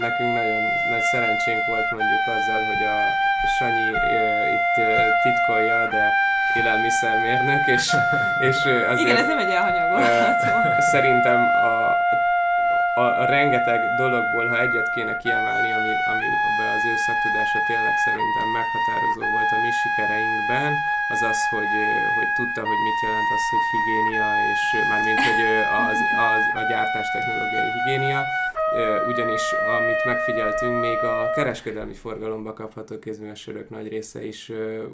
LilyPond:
\new Staff \with { instrumentName = "trumpet" } { \time 4/4 \tempo 4 = 61 f''2 g''2 | f''2 g''2 | f''1~ | f''2.~ f''8 fis''8~ |
fis''8 gis''2 ais''4 gis''8~ | gis''2. ais''4~ | ais''8 gis''2~ gis''8 fis''4~ | fis''4 dis''2. | }